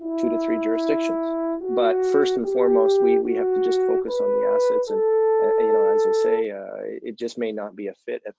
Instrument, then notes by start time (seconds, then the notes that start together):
horn
0.00 E4
1.60 F#4
2.43 G4
3.24 F#4
4.06 B4
4.87 A4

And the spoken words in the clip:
two to three jurisdictions. But first and foremost, we we have to just focus on the assets and uh, you know, as I say, uh, it just may not be a fit at